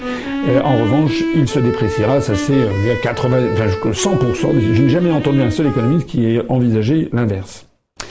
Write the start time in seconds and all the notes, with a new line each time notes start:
0.00 B3
0.23 C#4
0.63 D4
1.06 E4
1.47 A4
2.29 D4
2.51 A4
2.70 B4
3.11 A4
3.96 F#4
4.37 E4
5.00 D#4
5.10 C#4
5.18 D#4
5.64 G#4